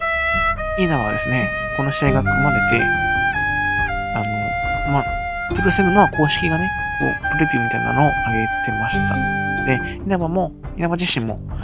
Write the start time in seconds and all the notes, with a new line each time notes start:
0.00 E5
0.56 D#5
2.24 F5
2.78 G5
3.33 G#5
3.87 F5
5.56 G5
6.12 G#5
7.21 G5